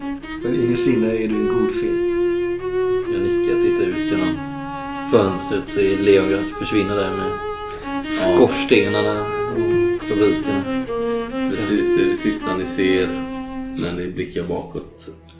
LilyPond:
\new Staff \with { instrumentName = "viola" } { \time 4/4 \tempo 4 = 138 cis'8 dis'8 f'2 fis'4 | f'2 fis'4 f'4~ | f'4 dis'4 cis'2~ | cis'4 dis'2 gis'4~ |
gis'2 cis'8 dis'8 f'8 cis'8 | ais'4 gis'4 f'4 dis'4 | cis'8 c'8 ais4 c'8 dis'8 f'4 | dis'8 d'8 c'2. | }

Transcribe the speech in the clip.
men innerst inne är du en god fe. Jag nickar, tittar ut genom fönstret, ser Leongrad försvinna där med skorstenarna och fabrikerna. Precis, det är det sista ni ser när ni blickar bakåt.